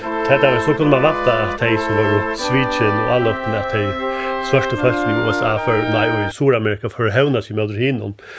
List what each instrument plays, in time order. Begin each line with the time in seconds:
0.00 bassoon A3, saxophone E4, oboe A4 C5
0.78 bassoon G#3, saxophone F4, oboe B4 D5
1.58 bassoon A3, saxophone E4, oboe A4 C5
2.36 bassoon B3, saxophone D4, oboe G4 D5
3.15 saxophone C4, bassoon C4, oboe E5
3.96 saxophone G4, oboe C5
4.74 bassoon D4, saxophone F4, oboe F5
5.15 oboe A#4
5.51 bassoon D#4, saxophone D#4, oboe G5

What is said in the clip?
det var så kunde man vänta att de som var Sweden och alla öppna att de största falsen i USA för nej och i Sydamerika för hävna sig med hinnom.